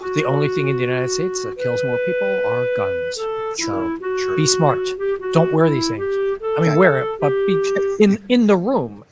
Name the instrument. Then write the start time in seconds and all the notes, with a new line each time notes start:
clarinet
0.00 F#4
1.56 B4
3.16 A4
3.58 E4
3.99 F#4
4.97 G4
5.19 F#4
5.58 E4
5.97 G4
6.39 A4
7.19 G4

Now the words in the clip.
The only thing in the United States that kills more people are guns. So True. be smart. Don't wear these things. I mean, wear it, but be in in the room.